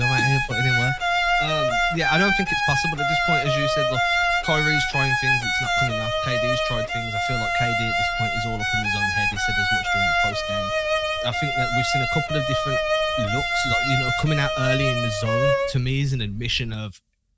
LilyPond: \new Staff \with { instrumentName = "violin" } { \time 4/4 \tempo 4 = 122 gis''4 fis''4 f''4 dis''8 f''8 | g''4 gis''4 f''4 dis''4 | f''4 fis''4 gis''4 fis''8 f''8 | dis''2 f''2~ |
f''4. fis''8 gis''4 fis''4 | f''4 dis''2 f''4~ | f''4 dis''2 f''4~ | f''4 dis''2 cis''4 | }